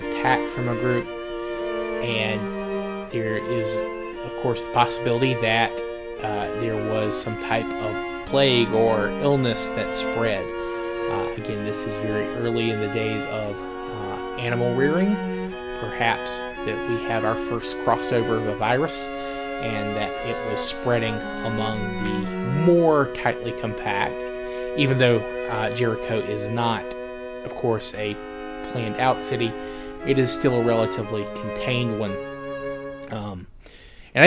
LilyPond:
<<
  \new Staff \with { instrumentName = "violin" } { \time 4/4 \tempo 4 = 58 ais'8 c''8 d''4 dis''4 c''4 | d''2 dis''4 f''4 | dis''4 f''4 cis''4 dis''4 | f''4 fis''2 gis''4~ |
gis''4 fis''4 f''2 | fis''4. e''8 dis''2~ | dis''2. fis''4~ | fis''4 e''4 dis''4 cis''4 | }
  \new Staff \with { instrumentName = "violin" } { \time 4/4 f'4 ais'2 c''4 | ais'2 gis'8 fis'8 f'4 | ais'4 c''4 ais'4 gis'4~ | gis'4 fis'4 ais'4 dis''4 |
cis''4 b'4 cis''2~ | cis''4 b'8 ais'8 b'2~ | b'2. gis'4~ | gis'4. ais'8 c''4 cis''4 | }
  \new Staff \with { instrumentName = "viola" } { \time 4/4 d'8 dis'8 f'4 g'4 f'4~ | f'2 dis'4 cis'4~ | cis'4 c'4 f'4 dis'4 | cis'2 fis'2 |
f'4 fis'4 gis'2 | cis'4 fis'2.~ | fis'2. dis'4~ | dis'4 e'8 fis'8 gis'2 | }
  \new Staff \with { instrumentName = "cello" } { \time 4/4 ais4. a8 g4 a4 | ais2 c'4 cis'4 | g4 a4 ais4 c'4 | cis'4 ais4 fis4 b4 |
cis'4 d'4 cis'4. b8 | ais8 gis8 fis4 b2~ | b2. c'4~ | c'4 cis'4 gis4 cis4 | }
>>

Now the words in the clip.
attack from a group. And there is, of course, the possibility that uh, there was some type of plague or illness that spread. Uh, again, this is very early in the days of uh, animal rearing. Perhaps that we have our first crossover of a virus and that it was spreading among the more tightly compact, even though uh, Jericho is not, of course, a planned out city, it is still a relatively contained one. Um, and